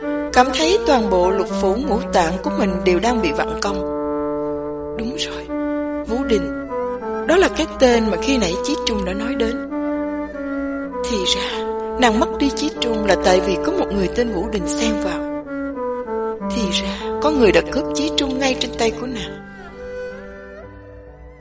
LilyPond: \new Staff \with { instrumentName = "bassoon" } { \time 4/4 \tempo 4 = 99 d'8 c'8 ais4 a8 g8 fis4 | g4 a4 d2~ | d4 d'4 cis'4 b8 a8 | gis4 a4 b4 cis'4 |
d'4 cis'4 b4 a4~ | a4 d2. | d'4. cis'8 b8 a8 g4 | a4 d2. | }